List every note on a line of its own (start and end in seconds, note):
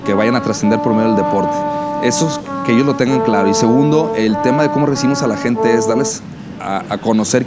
0.00 0.60 C#4
0.60 2.43 D4
2.43 3.04 C#4
3.06 4.28 A3
4.29 4.90 D4
4.93 5.52 C#4
5.52 6.14 A3